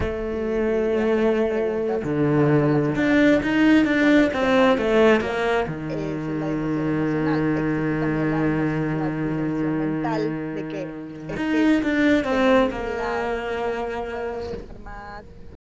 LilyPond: \new Staff \with { instrumentName = "cello" } { \time 4/4 \tempo 4 = 132 a1~ | a8 d2 d'4 dis'8~ | dis'8 d'4 c'4 a4 ais8~ | ais8 dis2.~ dis8~ |
dis1~ | dis1~ | dis4 dis'4 d'4 c'4 | ais1 | }